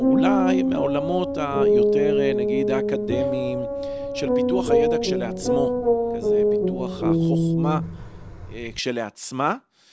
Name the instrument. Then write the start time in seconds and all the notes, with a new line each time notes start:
tuba
0.00 C4
0.73 C#4
1.53 G#3
3.09 C#4
4.26 B3
4.67 A#3
5.04 F#3
5.44 B3
5.82 A#3
6.22 G#3
6.60 F#3
7.01 E3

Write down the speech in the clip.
אולי מהעולמות היותר, נגיד, האקדמיים, של פיתוח הידע כשלעצמו, כזה פיתוח החוכמה אה, כשלעצמה,